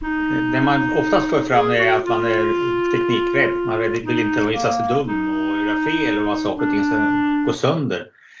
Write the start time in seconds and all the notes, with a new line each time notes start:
0.01 D#4
1.51 G#4
1.76 F#4
2.03 F4
4.03 D#4
4.51 A#3
5.05 D#4
6.55 D4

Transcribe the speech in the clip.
Eh, det man oftast för fram är att man är teknikrädd. Man vill inte visa sig dum och göra fel och att saker och ting ska gå sönder.